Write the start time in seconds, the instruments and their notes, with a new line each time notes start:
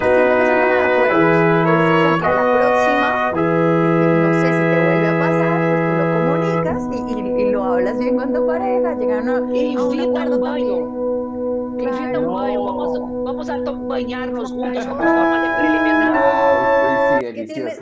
0.00 tuba B3, trombone D#4, horn F#4, trumpet B4
1.08 tuba E3, trombone E4, horn G#4
1.64 horn A#4, trumpet C#5
2.21 tuba B3, trombone F#4, horn B4, trumpet D#5
3.31 tuba E3, trombone G#4, trumpet E5
6.65 tuba B3, trombone D#4, trumpet F#5
14.99 tuba E4, trombone E4, trumpet G#5
15.59 tuba D#4
16.12 tuba C#4, horn C#5, trumpet A5